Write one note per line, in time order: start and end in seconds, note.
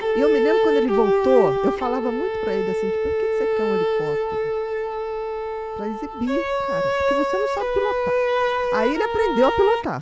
0.00 0.88 A4
0.88 1.77 G4
1.80 6.26 A4
6.26 7.60 C#5
7.60 8.94 B4
8.94 9.84 A#4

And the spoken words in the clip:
E eu me lembro quando ele voltou, eu falava muito pra ele assim, tipo, por que, que você quer um helicóptero? Pra exibir, cara, porque você não sabe pilotar. Aí ele aprendeu a pilotar,